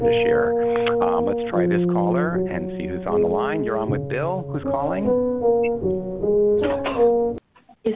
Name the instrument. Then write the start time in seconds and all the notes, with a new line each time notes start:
tuba
0.00 A#3
1.52 F3
2.33 F#3
3.07 G#3
3.88 C#3
4.64 C#4
5.04 B3
5.41 A#3
5.82 F#3
6.21 G#3
6.61 C#4
6.95 A#3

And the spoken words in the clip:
this year. Um, let's try this caller and see who's on the line. You're on with Bill. Who's calling? Is